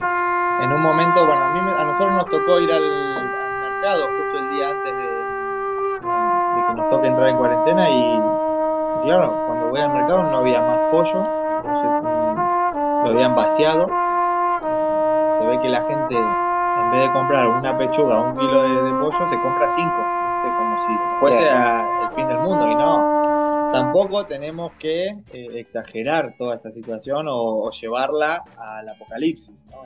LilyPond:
\new Staff \with { instrumentName = "trombone" } { \time 4/4 \tempo 4 = 80 f'2. g'4~ | g'1 | f'4 dis'2.~ | dis'4 d'8 dis'2 d'8 |
dis'8 f'8 d'8 dis'4 f'4 dis'8~ | dis'4. f'2 dis'8~ | dis'8 c'4 f'2~ f'8~ | f'4. dis'8 d'2 | }